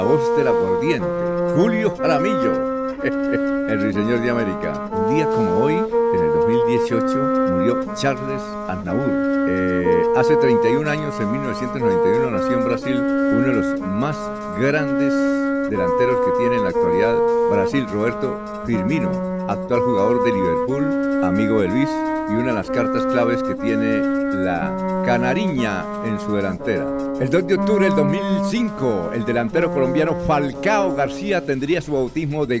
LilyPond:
\new Staff \with { instrumentName = "bassoon" } { \time 4/4 \tempo 4 = 61 ais4 f4 c'4 cis'4 | gis4 a4 ais4 c'4 | gis4 cis'4 ais4 gis4 | ais8 c'8 cis'4 gis4 cis'4 |
b4 ais4 gis4 fis4 | b4 cis'4 dis'4 c'4 | cis'4 fis4 gis4 cis4 | g4 gis4 f4 cis4 | }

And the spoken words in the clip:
Voz del Aguardiente, Julio Jaramillo, el ruiseñor de América. Un día como hoy, en el 2018, murió Charles Aznavour. Eh, hace 31 años, en 1991, nació en Brasil uno de los más grandes delanteros que tiene en la actualidad Brasil, Roberto Firmino, actual jugador de Liverpool, amigo de Luis, y una de las cartas claves que tiene la Canariña en su delantera. El 2 de octubre del 2005, el delantero colombiano Falcao García tendría su bautismo de